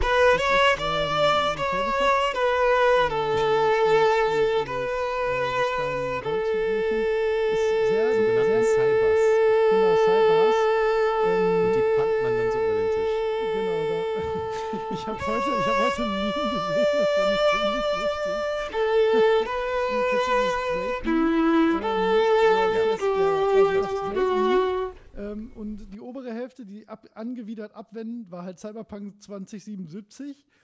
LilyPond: \new Staff \with { instrumentName = "violin" } { \time 4/4 \tempo 4 = 77 b'8 cis''8 d''4 cis''4 b'4 | a'2 b'2 | a'1~ | a'1~ |
a'2.~ a'8 cis''8~ | cis''8 d''2.~ d''8 | a'4 b'2 e'4 | a'4. g'4. fis'4 | }